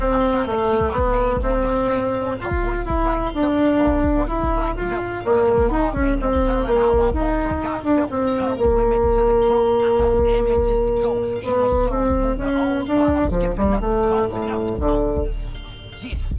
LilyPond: \new Staff \with { instrumentName = "bassoon" } { \time 4/4 \tempo 4 = 126 c'4 a4 b4 c'4~ | c'4 f'4 e'4 d'4~ | d'4 e'4 f'4 ais4 | dis'8 cis'8 c'4 ais4 dis'4~ |
dis'8 d'8 c'4 ais2~ | ais1 | b4 c'4 cis'4 d'4 | f8 g8 a4 a,4 d4 | }